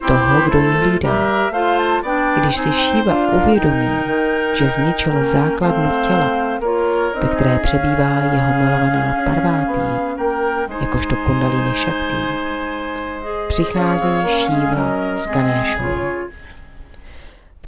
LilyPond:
<<
  \new Staff \with { instrumentName = "flute" } { \time 4/4 \tempo 4 = 118 c''2 e''4 f''8 a''8 | g''4 gis''8 g''8 f''4 g''4~ | g''2. f''4~ | f''4 cis''4 dis''4 f''4~ |
f''1 | g''4 gis''2.~ | gis''2 dis''4 f''4~ | f''4 dis''2 cis''4 | }
  \new Staff \with { instrumentName = "oboe" } { \time 4/4 g'4 a'4 ais'4 c''4 | d''4 c''4. ais'4.~ | ais'2. c''4~ | c''4 ais'4. gis'4.~ |
gis'1 | ais'4 c''2.~ | c''2. cis''4~ | cis''8 gis'8 ais'4 gis'2 | }
  \new Staff \with { instrumentName = "clarinet" } { \time 4/4 e'4. f'8 g'4 f'4 | d'4 dis'4 f'4 dis'4~ | dis'2 cis'4 c'4~ | c'4 f'4 dis'4 cis'4~ |
cis'1~ | cis'4 dis'2.~ | dis'2 gis'2 | cis'2 c'4 f'4 | }
  \new Staff \with { instrumentName = "bassoon" } { \time 4/4 c'8 b8 a4 g4 a4 | b4 c'4 d'4 dis'4 | dis4 dis'4 ais4 a4~ | a4 ais4 c'4 cis'4 |
cis2 cis'4 b4 | ais4 gis2.~ | gis2. cis'8 c'8 | ais8 gis8 fis4 gis4 cis4 | }
>>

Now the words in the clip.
toho, kdo ji hlídá. Když si Šíva uvědomí, že zničil základnu těla, ve které přebývá jeho milovaná parvátý, jakožto kundalíny šaktý, přichází Šíva s Ganéšou. V